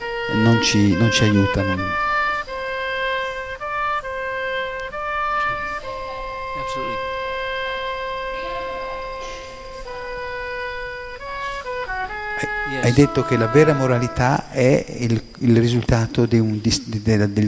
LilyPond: \new Staff \with { instrumentName = "oboe" } { \time 4/4 \tempo 4 = 134 ais'2 c''4 b'8 c''8 | d''4. c''2~ c''8 | d''4 c''2 d''4~ | d''4 c''2.~ |
c''1~ | c''2 b'2~ | b'4 cis''4 b'8 fis'8 gis'4~ | gis'4 e'2. | }